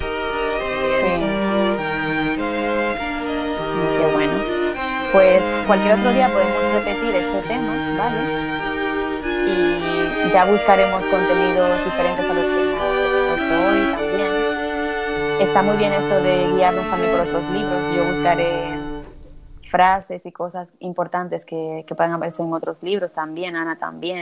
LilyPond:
<<
  \new Staff \with { instrumentName = "violin" } { \time 4/4 \tempo 4 = 101 dis''2 d''4 g''4 | f''4. dis''2~ dis''8 | g''4 f''8 dis''8 f''2~ | f''8 g''2. gis''8~ |
gis''8 g''4 f''4 g''4 a''8~ | a''4. g''2 fis''8~ | fis''1 | e''4 fis''2. | }
  \new Staff \with { instrumentName = "violin" } { \time 4/4 ais'4 c''4 ais'2 | c''4 ais'2. | c''4. ais'8 dis''8 c''4 ais'8~ | ais'1~ |
ais'8 dis''4 d''4 ais'4 dis''8~ | dis''8 d''2 e''4 d''8~ | d''8 a'2.~ a'8~ | a'1 | }
  \new Staff \with { instrumentName = "viola" } { \time 4/4 g'2~ g'8 f'8 dis'4~ | dis'4 d'4 g'4. f'8 | dis'2.~ dis'8 d'8~ | d'8 dis'2 g'4 f'8~ |
f'8 g'8 gis'8 ais'4 g'4 c''8~ | c''8 fis'4 g'4 e'4 a'8~ | a'8 d'2.~ d'8~ | d'8 cis'8 d'2. | }
  \new Staff \with { instrumentName = "cello" } { \time 4/4 dis'8 d'8 c'4 g4 dis4 | gis4 ais4 dis4 dis'8 d'8 | c'8 ais8 gis8 g4 gis4 ais8~ | ais8 dis2 dis'4 d'8~ |
d'8 dis'4 ais4 dis'4 d'8 | c'8 d'4 b4 cis'4 d'8~ | d'4. d2~ d8 | a4 d2. | }
>>